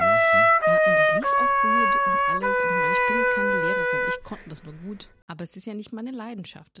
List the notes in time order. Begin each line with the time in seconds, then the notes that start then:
0.00 E5
0.61 D#5
1.22 C#5
2.41 B4